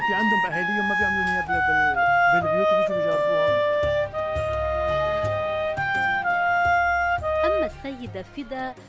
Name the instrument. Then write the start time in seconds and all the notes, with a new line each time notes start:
clarinet
0.00 A#5
0.50 G#5
1.46 F#5
1.95 F5
2.41 D#5
2.88 D5
4.12 D#5
5.75 G5
6.23 F5
7.20 D#5